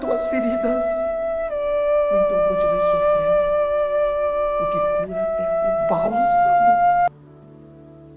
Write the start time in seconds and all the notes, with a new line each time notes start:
0.00 E5
1.50 D5
5.08 E5
6.08 F5